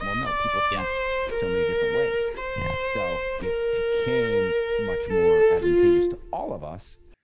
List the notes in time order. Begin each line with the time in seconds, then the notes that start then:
0.00 D#5
0.25 D5
0.77 C5
1.30 A#4
2.36 C5
3.42 A#4
5.10 A4
5.62 F4